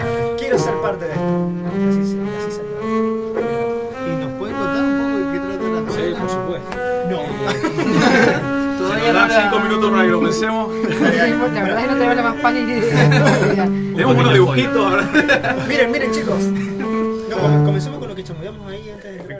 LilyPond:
\new Staff \with { instrumentName = "double bass" } { \time 4/4 \tempo 4 = 107 ais4 dis4 f4 g4 | gis4 a4 ais4 c'4 | cis'2 a8 gis8 fis4 | b4 gis4 a8 b8 cis'4 |
d'4 a2. | d'4 cis'4 d'4 d4 | g4 c4 cis'4 d'8 c'8 | ais8 a8 g4 a4 d4 | }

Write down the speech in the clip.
quiero ser parte de esto. Y así, y así salió Liberati. ¿Y nos pueden contar un poco de qué trata la Sí, novela? por supuesto. No. Eh, Todavía se nos dan no cinco minutos para que lo pensemos. La verdad es que no tenemos la más pálida idea. Tenemos unos dibujitos ahora. miren, miren chicos. No, come- comencemos con lo que chamudeamos ahí antes de entrar.